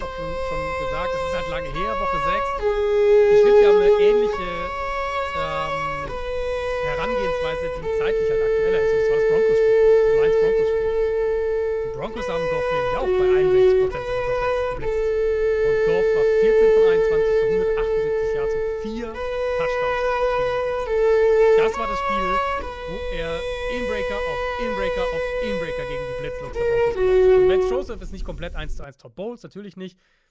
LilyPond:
\new Staff \with { instrumentName = "viola" } { \time 4/4 \tempo 4 = 69 c''2 cis''4 gis'4~ | gis'4 cis''2 b'4~ | b'4 a'2.~ | a'2 b'4 fis'4 |
b'4 a'2.~ | a'2 b'2 | a'4 cis''4 b'2~ | b'2~ b'8 ais'8 fis'4 | }